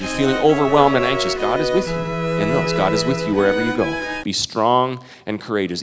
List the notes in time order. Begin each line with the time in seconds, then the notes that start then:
0.00 C4 D#4 D#5 G#5
0.22 F#5
0.44 C#4 C#5 E5
0.50 G#4
0.71 B3
0.90 A#3 F#4
1.36 B3 B4 D#5
1.85 E3 G#4 E5
3.35 B3 D#4 F#5
3.77 E4 G#5
4.02 D#4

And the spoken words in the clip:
You're feeling overwhelmed and anxious. God is with you in those. God is with you wherever you go. Be strong and courageous.